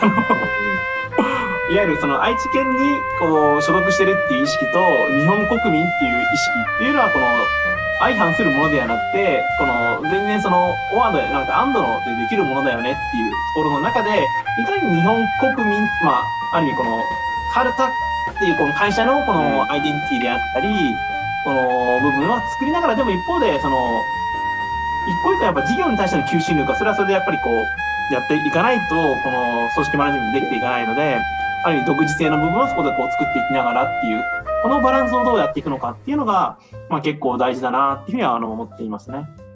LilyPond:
\new Staff \with { instrumentName = "trumpet" } { \time 4/4 \tempo 4 = 54 c''4 b'4 c''4 d''4 | dis''4 f''4 d''4 dis''4 | f''4 g''2~ g''8 gis''8 | ais''4 g''4 gis''8 ais''4.~ |
ais''8 gis''8 g''2~ g''8 gis''8 | ais''2. g''4~ | g''4 gis''2 g''4~ | g''4 f''2 dis''4 | }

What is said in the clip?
あのいわゆるその愛知県にこう所属してるっていう意識と日本国民っていう意識っていうのはこの相反するものではなくてこの全然そのオワードじゃなくてアンドのでできるものだよねっていうところの中でいかに日本国民まあある意味このカルタっていうこの会社のこのアイデンティティであったり、この部分は作りながらでも一方でその一個一個やっぱ事業に対しての求心力はそれはそれでやっぱりこうやっていかないとこの組織マネジメントできていかないのである意味独自性の部分はそこでこう作っていきながらっていうこのバランスをどうやっていくのかっていうのが、まあ、結構大事だなっていうふうにはあの思っていますね。